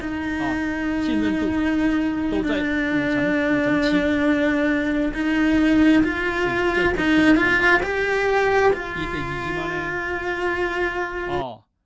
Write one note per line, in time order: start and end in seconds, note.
0.00 2.43 D#4
2.43 5.12 D4
5.13 6.03 D#4
6.03 6.93 F4
6.97 7.36 D#4
7.36 7.80 F4
7.82 8.72 G4
8.73 11.41 F4